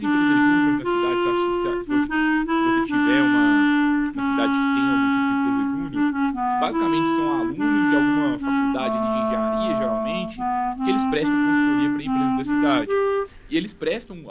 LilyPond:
\new Staff \with { instrumentName = "clarinet" } { \time 4/4 \tempo 4 = 145 d'2 f'2~ | f'8 d'8 dis'4 e'4 d'4~ | d'2 cis'2~ | cis'2~ cis'16 d'8 cis'8 b8.~ |
b16 e'2 d'4.~ d'16~ | d'16 cis'4 a2~ a8.~ | a4 b4 c'4 d'4~ | d'4 c'4 d'4 g'4 | }